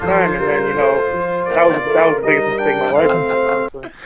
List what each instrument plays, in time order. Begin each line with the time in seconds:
0.00 tuba F3, trombone F4, horn A4, trumpet C5
0.38 tuba G3, horn A#4
0.75 tuba A3, horn C5
1.12 tuba F3
1.45 tuba A#3, trumpet D5
1.82 tuba A3, horn A#4
2.22 tuba G3, trombone D#4, trumpet D#5
2.58 trombone D4, trumpet G5
2.95 tuba A3, trombone C4, horn C5, trumpet F5